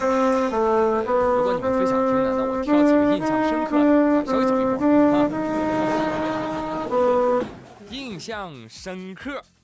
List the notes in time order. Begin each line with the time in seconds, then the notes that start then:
0.00 C4
0.50 A3
1.05 B3
1.61 C4
2.65 D4
3.19 D#4
3.70 D4
4.26 C4
4.78 D4
5.30 D#4
6.89 B3